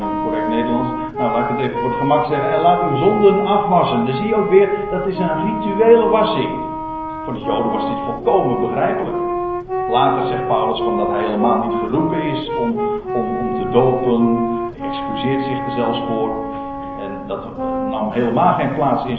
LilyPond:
\new Staff \with { instrumentName = "saxophone" } { \time 4/4 \tempo 4 = 106 dis'2 gis'4 ais'4 | gis'1~ | gis'4 dis'2.~ | dis'4 cis'4. fis'4. |
f'4 fis'2 f'4 | fis'8 f'8 dis'4 ais'8 gis'8 fis'4~ | fis'4 f'4 cis'2~ | cis'2. c'4 | }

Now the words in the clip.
in correct Nederlands? Nou, laat ik het even voor het gemak zeggen. En laat uw zonden afwassen. Dan zie je ook weer, dat is een rituele wassing. Voor de Joden was dit volkomen begrijpelijk. Later zegt Paulus van dat hij helemaal niet geroepen is om, om, om te dopen. Hij excuseert zich er zelfs voor. En dat nam helemaal geen plaats in